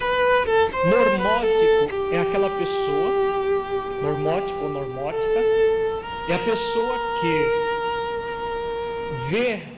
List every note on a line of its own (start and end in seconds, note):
0.00 0.45 B4
0.45 0.69 A4
0.72 1.18 C5
1.18 1.41 B4
1.41 1.89 A4
1.90 5.09 G4
5.09 6.02 A4
6.02 9.31 A#4